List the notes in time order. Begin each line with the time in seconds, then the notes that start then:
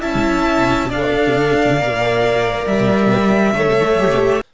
0.00 C#4 E4 E5 A5
0.89 D4 D5 F5
0.95 A4
1.77 A#3 A#4
2.66 G3 E5
3.54 A3 A4 C#5
3.99 G4